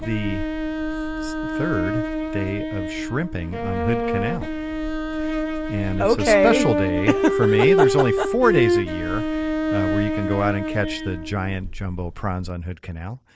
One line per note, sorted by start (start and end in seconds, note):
0.00 3.51 D#4
3.51 4.39 A#3
4.41 6.18 D#4
6.18 7.05 D4
7.05 8.38 G4
8.41 8.85 F4
8.85 11.50 D#4